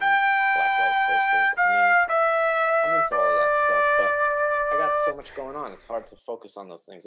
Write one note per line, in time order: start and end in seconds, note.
0.00 1.55 G5
1.56 2.08 F5
2.08 3.11 E5
3.11 5.18 D5